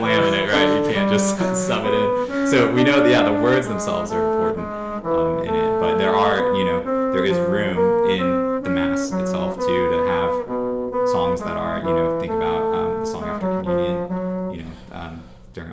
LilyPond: \new Staff \with { instrumentName = "bassoon" } { \time 4/4 \tempo 4 = 132 e4 d4 g4 fis4 | b4 cis'4 d'2 | gis4 a4 gis4 e4 | a2 b4 c'4 |
f4 ais4 c'4 cis'4 | fis4 b2 b,4 | b4 gis4 e4 a4~ | a4 gis8 fis8 f4 fis4 | }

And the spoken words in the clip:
lamb in it, right? You can't just sub it in. So we know, yeah, the words themselves are important um, in it, but there are, you know, there is room in the mass itself too to have songs that are, you know, think about um, the song after communion, you know, um, during